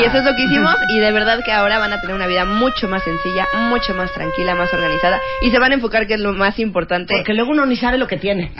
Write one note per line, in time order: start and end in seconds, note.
0.00 1.39 F#5
1.39 2.09 F5
2.11 2.81 D#5
2.81 4.20 C#5
4.21 5.61 C5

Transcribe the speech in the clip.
Y eso es lo que hicimos y de verdad que ahora van a tener una vida mucho más sencilla, mucho más tranquila, más organizada y se van a enfocar que es lo más importante Porque luego uno ni sabe lo que tiene.